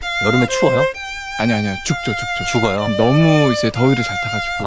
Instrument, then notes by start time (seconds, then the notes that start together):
violin
0.01 F5
0.48 C5
0.94 G5
1.88 F5
2.77 D5
3.74 F5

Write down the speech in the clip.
여름에 추워요? 아니 아니요 죽죠 죽죠. 죽어요? 너무 이제 더위를 잘 타가지고.